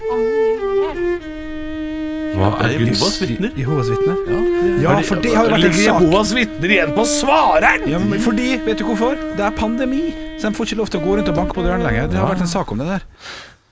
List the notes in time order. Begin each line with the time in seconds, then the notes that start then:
0.00 A4
0.58 G4
0.93 F4
1.20 D#4
3.66 G4
4.25 F4
4.86 D#4
6.67 D4
7.27 D#4
10.91 D4
11.55 A#3